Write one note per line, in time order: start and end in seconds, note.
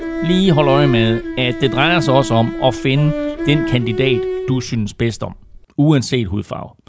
0.00 0.42 E4
0.45 1.23 F4
1.23 2.92 E4
2.95 3.37 D4
3.37 3.79 E4
3.79 4.63 F#4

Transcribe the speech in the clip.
lige holde øje med, at det drejer sig også om at finde den kandidat, du synes bedst om, uanset hudfarve.